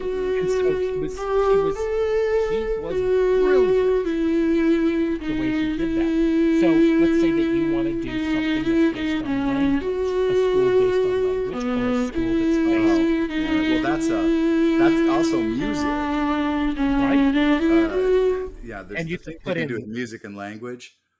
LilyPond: \new Staff \with { instrumentName = "viola" } { \time 4/4 \tempo 4 = 104 fis'2 g'4 a'4~ | a'4 fis'2 e'4~ | e'4 dis'4 e'2~ | e'2 dis'4 e'8 dis'8 |
cis'4 fis'2. | b4 e'2 dis'4 | e'2. d'4~ | d'4 cis'4 d'8 e'8 fis'4 | }